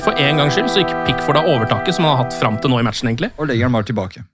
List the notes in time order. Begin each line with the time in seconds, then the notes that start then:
0.00 E3 B3 G4 E5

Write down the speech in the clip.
For en gangs skyld så gikk Pickford av overtaket, som han har hatt fram til nå i matchen. egentlig. Og legger den bare tilbake.